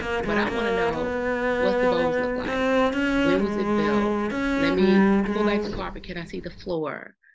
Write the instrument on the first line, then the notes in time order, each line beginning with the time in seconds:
cello
0.00 A#3
0.24 G#3
0.48 A#3
0.93 B3
2.47 C4
2.93 C#4
3.39 G#3
4.30 C#4
4.77 G3
5.24 G#3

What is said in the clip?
but I want to know what's the bones look like? When was it built? Let me pull back the carpet. Can I see the floor?